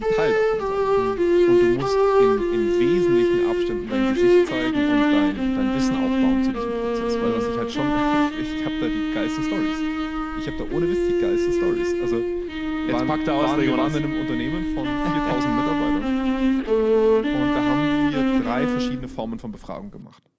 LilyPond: \new Staff \with { instrumentName = "viola" } { \time 4/4 \tempo 4 = 101 a'4 g'4 f'4 g'4 | f'2~ f'8 c'8 f'8 dis'8 | d'4 c'2 ais4~ | ais4 d'4 dis'2~ |
dis'2 f'2~ | f'4 dis'2.~ | dis'4 d'2 c'4 | a4 d'4. c'8 b4 | }